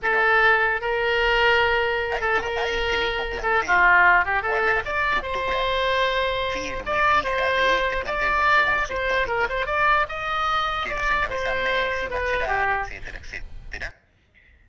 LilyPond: \new Staff \with { instrumentName = "oboe" } { \time 4/4 \tempo 4 = 149 a'2 ais'2~ | ais'4. a'8 ais'2~ | ais'8 a'8 f'4. g'8 a'4 | d''4 c''2.~ |
c''4 d''4 c''2 | d''2 c''4 ais'8 c''8 | d''4 dis''2 d''4 | c''2 b'4 g'4 | }